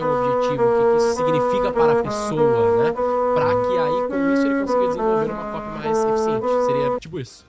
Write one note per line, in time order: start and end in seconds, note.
0.00 0.56 B3
0.57 1.15 A#3
1.15 1.73 B3
1.74 2.03 A#3
2.04 2.33 G#3
2.35 2.93 A#3
2.94 4.08 B3
4.08 4.66 C#4
4.66 4.95 B3
4.96 5.25 A3
5.26 5.82 G#3
5.82 6.40 A3
6.40 6.98 B3